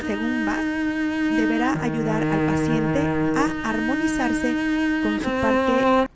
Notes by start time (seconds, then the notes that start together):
0.00 D#4
1.74 D#3
3.45 D#4
5.23 C4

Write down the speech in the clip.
según Bach, deberá ayudar al paciente a armonizarse con su parte